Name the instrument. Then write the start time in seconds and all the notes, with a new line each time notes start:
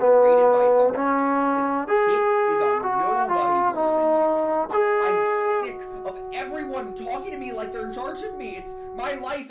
trombone
0.00 B3
0.94 C#4
1.87 G#4
2.83 F#4
3.28 F4
3.74 D#4
4.73 G#4
5.65 F#4